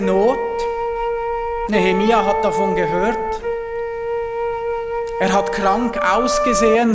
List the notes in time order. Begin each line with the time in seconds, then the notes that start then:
0.00 A#4
1.70 A4
3.41 A#4
5.93 D5